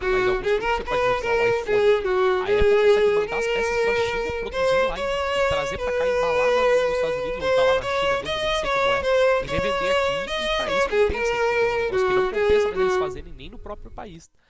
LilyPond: \new Staff \with { instrumentName = "violin" } { \time 4/4 \tempo 4 = 146 fis'4 gis'8 ais'8 b'4 ais'4 | gis'4 fis'4 gis'2 | ais'2. c''4 | cis''2 b'2~ |
b'2 c''4 cis''4 | dis''4 cis''4 c''4 cis''4~ | cis''4 dis''4 cis''8 gis'8 ais'4~ | ais'4 fis'4 gis'4 fis'4 | }